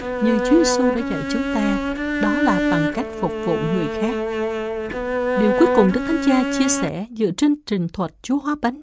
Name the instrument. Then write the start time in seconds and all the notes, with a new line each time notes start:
cello
0.00 B3
0.97 C#4
1.95 D4
2.93 A3
4.92 B3
5.89 C#4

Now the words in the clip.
như Chúa Giêsu đã dạy chúng ta, đó là bằng cách phục vụ người khác. Điều cuối cùng Đức Thánh Cha chia sẻ dựa trên trình thuật Chúa hóa bánh